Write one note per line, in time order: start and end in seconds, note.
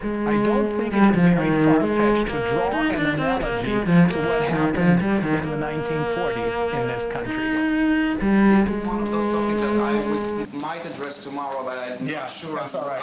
0.02 0.91 G#3
0.91 1.14 G3
1.14 1.35 F3
1.35 1.81 D#3
1.81 2.26 G#3
2.28 2.72 A#3
2.72 2.94 D#4
2.96 3.18 D4
3.18 3.40 C4
3.41 3.63 A#3
3.65 3.86 G#3
3.86 4.09 F3
4.09 4.51 A#3
4.51 4.74 D#3
4.76 4.99 F3
5.00 5.22 G3
5.22 5.43 D#3
5.43 7.25 A#3
7.25 8.16 D#4
8.21 8.66 G3
8.67 10.45 G#3